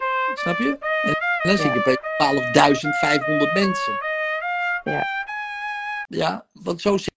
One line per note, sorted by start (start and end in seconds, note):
0.00 0.36 C5
0.36 0.77 D5
0.81 1.20 D#5
1.20 1.39 F5
1.39 1.59 D#5
1.59 1.99 D5
2.02 2.83 D#5
2.83 3.20 F5
3.20 3.61 D#5
3.61 4.01 C#5
4.01 4.41 D#5
4.41 4.81 F5
4.86 5.26 G5
5.27 6.05 G#5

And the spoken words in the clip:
Snap je? En dan zit Ja. je bij 12.500 mensen. Ja. Ja, want zo